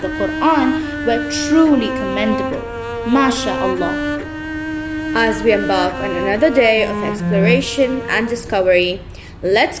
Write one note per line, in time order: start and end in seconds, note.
0.00 0.81 D#4
0.81 1.66 D4
1.69 2.54 C4
2.54 3.36 A#3
3.36 3.77 C4
3.77 4.19 D4
4.23 5.48 D#4
5.48 5.90 D4
5.91 6.33 C4
6.36 6.76 A#3
6.76 7.18 G#3
7.19 7.61 F3
7.61 8.45 A#3